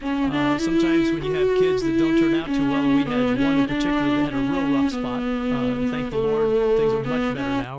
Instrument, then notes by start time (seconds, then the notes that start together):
viola
0.01 C#4
0.32 D4
0.58 E4
1.21 F#4
1.81 E4
2.46 C#4
3.06 B3
3.36 C#4
3.68 D4
4.30 C#4
4.91 B3
6.11 A3
7.04 B3
7.36 C#4